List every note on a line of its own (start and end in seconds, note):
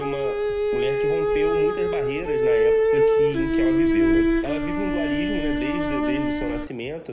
0.00 2.22 G#4
2.24 3.33 A4
3.33 4.44 E4
4.45 6.67 D4